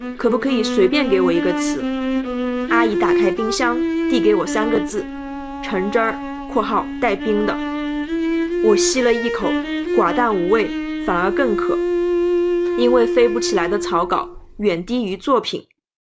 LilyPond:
\new Staff \with { instrumentName = "viola" } { \time 4/4 \tempo 4 = 134 b8 a8 b4 c'4 d'4 | c'4 b4 e'8 f'4 g'8 | e'2 d'4 cis'4~ | cis'1 |
d'2 e'4 f'4 | ais'4 d'8 dis'8 f'8 d'8 dis'4~ | dis'4 f'2.~ | f'1 | }